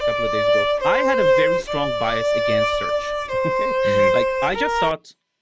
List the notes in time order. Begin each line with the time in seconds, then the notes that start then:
0.00 D5
0.80 C5
1.66 D5
3.28 C5
4.54 A#4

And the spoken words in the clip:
a couple of days ago. I had a very strong bias against search. okay, mm-hmm. like I just thought.